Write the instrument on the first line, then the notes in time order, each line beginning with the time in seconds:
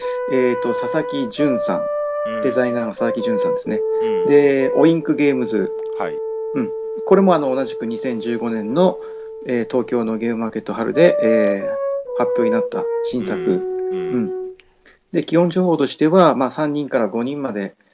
horn
0.00 B4
1.37 D5
2.96 C5
3.18 B4
3.65 A4
4.57 B4
4.99 A4
10.93 D5
11.59 C#5
12.05 B4
12.71 A#4
13.20 F#4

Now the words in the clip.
えーと、佐々木淳さん、うんデザイナーの佐々木淳さんですね。うんで、オインクゲームズ、はい。これもあの同じく2015年の、えー東京のゲームマーケット春で、えー発表になった新作。うん。うん。で、基本情報としては、まあ、3人から5人まで、